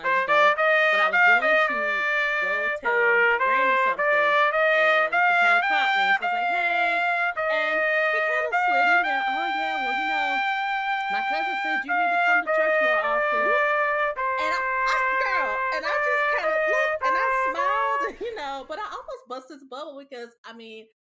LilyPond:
\new Staff \with { instrumentName = "trumpet" } { \time 4/4 \tempo 4 = 106 c''8 d''8 dis''4 f''8 dis''8 d''4~ | d''4 ais'4 c''4 d''4 | dis''4 f''4 g''4 f''4~ | f''4 dis''2 f''4 |
g''1~ | g''4 f''4 dis''4 d''4~ | d''4 c''2. | d''4 dis''4 c''4 cis''4 | }